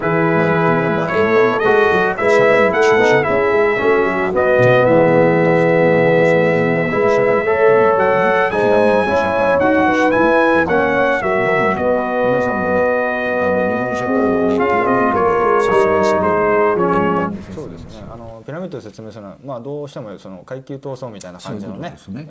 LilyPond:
<<
  \new Staff \with { instrumentName = "trumpet" } { \time 4/4 \tempo 4 = 111 b'2 cis''4 dis''4 | e''4 fis''4 e''2 | dis''4 e''2.~ | e''2~ e''8. fis''4 gis''16~ |
gis''4.~ gis''16 fis''4 gis''4 fis''16~ | fis''8. e''4 dis''2~ dis''16~ | dis''2. f''8 dis''8 | cis''2 c''4 cis''4 | }
  \new Staff \with { instrumentName = "horn" } { \time 4/4 gis'2 a'2 | b'4 a'4 gis'4 fis'4~ | fis'4 gis'2.~ | gis'8. b'4 cis''2 c''16~ |
c''8. cis''4. b'4. cis''16~ | cis''8. ais'4 b'2~ b'16~ | b'2 gis'2 | ais'2 gis'2 | }
  \new Staff \with { instrumentName = "trombone" } { \time 4/4 e'2. fis'4 | e'4. dis'8 e'4 cis'4 | b1~ | b8. e'4 a'2 dis'16~ |
dis'8. e'4 fis'4 e'4 cis'16~ | cis'8. fis'2.~ fis'16~ | fis'2. f'4~ | f'4 dis'2 cis'4 | }
  \new Staff \with { instrumentName = "tuba" } { \time 4/4 e2 a4 gis8 fis8 | gis4 a8 b8 cis'8 gis8 a8 fis8 | b8 b,8 e2.~ | e8. gis4 a4 fis4 gis16~ |
gis8. cis'4 dis'4 e'4 ais16~ | ais8. fis4 b2~ b16~ | b2 c'4 cis'8 c'8 | ais8 gis8 g4 gis4 f4 | }
>>